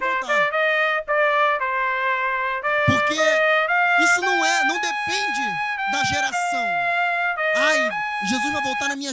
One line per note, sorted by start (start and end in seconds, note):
0.00 0.27 C5
0.27 0.51 D5
0.51 1.04 D#5
1.07 1.60 D5
1.60 2.62 C5
2.62 3.15 D5
3.16 3.67 D#5
3.67 4.20 F5
4.21 4.73 G5
4.73 5.78 G#5
5.78 6.30 G5
6.32 7.36 F5
7.36 7.89 D#5
7.89 8.95 G#5